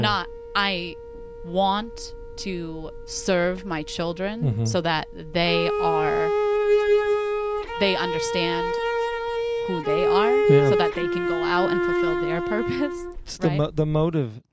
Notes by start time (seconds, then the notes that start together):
0.00 A#4
5.45 G#4
7.67 A#4
9.83 G#4
10.95 F4